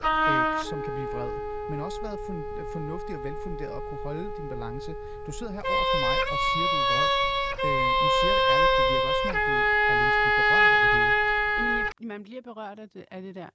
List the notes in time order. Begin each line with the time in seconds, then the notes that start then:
0.02 D#4
0.64 G#4
5.63 C5
6.25 C#5
7.58 C5
9.33 G#4